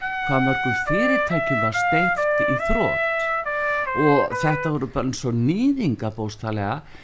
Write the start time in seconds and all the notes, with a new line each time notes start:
0.00 F#5
0.86 D5
1.29 E5
1.73 F5
2.16 D5
2.59 E5
3.45 D5
3.86 C5
4.30 B4